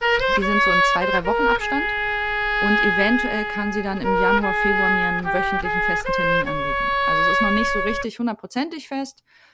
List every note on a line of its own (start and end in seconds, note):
0.01 0.19 A#4
0.19 0.39 C5
0.41 0.99 C#5
0.99 1.20 C5
1.24 1.59 A#4
1.59 4.00 G#4
4.03 4.41 A#4
4.41 5.22 G#4
5.23 5.63 G4
5.63 6.03 G#4
6.04 6.45 C5
6.45 8.05 C#5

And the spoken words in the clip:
Mhm. Die sind so im zwei, drei Wochen Abstand. Und eventuell kann sie dann im Januar, Februar mir einen wöchentlichen festen Termin anbieten. Also es ist noch nicht so richtig hundertprozentig fest.